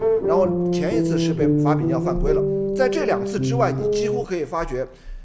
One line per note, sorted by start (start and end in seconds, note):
0.00 0.20 A3
0.22 0.44 G3
0.44 0.88 F3
0.90 1.35 E3
1.38 1.80 D3
1.80 2.02 E3
2.02 2.24 F3
2.25 3.37 G3
3.37 3.78 C3
3.78 4.22 G#3